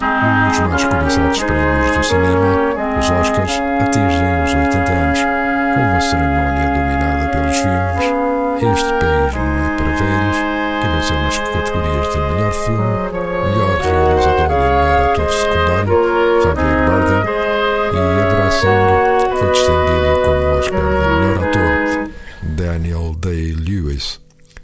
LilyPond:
<<
  \new Staff \with { instrumentName = "flute" } { \time 4/4 \tempo 4 = 87 gis'4. ais'8 c''4 cis''4 | dis''4 f''2.~ | f''1~ | f''8 g''4 gis''2~ gis''8~ |
gis''4 dis''2 cis''4 | fis''4 f''4 dis''4 cis''4 | dis''2 e''4 fis''4 | dis''2 cis''4 b'4 | }
  \new Staff \with { instrumentName = "oboe" } { \time 4/4 dis'4 f'8 g'8 gis'4. g'8 | gis'1~ | gis'1~ | gis'8 ais'4 c''2~ c''8~ |
c''2. cis''4~ | cis''8 c''8 cis''4 c''4 ais'4 | gis'8 ais'8 c''4 cis''2 | b'2 ais'4 gis'4 | }
  \new Staff \with { instrumentName = "clarinet" } { \time 4/4 c'4 cis'4 dis'4 cis'4 | c'4 cis'2.~ | cis'1~ | cis'4. dis'2~ dis'8~ |
dis'8 gis'2.~ gis'8 | fis'4 gis'2 f'4 | dis'4 gis'2 fis'4~ | fis'2~ fis'8 e'8 dis'4 | }
  \new Staff \with { instrumentName = "bassoon" } { \time 4/4 gis4 cis4 gis4 ais4 | gis4 cis2.~ | cis2~ cis8 cis'4 b8~ | b8 ais4 gis2~ gis8~ |
gis2~ gis8 fis8 f4 | dis4 cis4 gis4 ais4 | c'4 gis4 cis'4 ais4 | b2 fis4 gis4 | }
>>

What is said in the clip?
os mais cobiçados prémios do cinema, os Oscars, atingem os 80 anos, com uma cerimónia dominada pelos filmes Este País Não É Para Velhos, que venceu nas categorias de melhor filme, melhor realizador e melhor ator secundário, Javier Bardem, e Haverá Sangue, foi distinguido como Oscar de melhor ator, Daniel Day-Lewis.